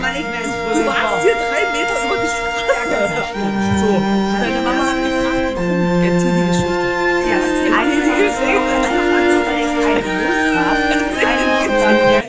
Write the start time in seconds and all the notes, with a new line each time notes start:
0.00 A#3 D4 A#4 F5
3.33 G3 G5
4.44 C4 E4 C5
5.55 F3 F4 A5
6.67 F4
7.23 D#4
7.78 D4 A#4 F5
8.34 C4 D#4
8.90 D4 F4
9.45 A#3 D4
10.01 D#4 G5
10.54 D4
11.12 C4 D#5 G#5
11.67 G#3 C5 G5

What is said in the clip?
man nicht mehr ins du Grübeln warst kommen. hier drei Meter über die Straße. Ja, genau. Ja, das stimmt. so, und deine Mama das hat ist- gefragt, warum erzähl die Geschichte. Ja, Das erzähl ist erzähl die Geschichte. nur, Einfach nur, weil ich einen Hund habe, einen Hund habe, der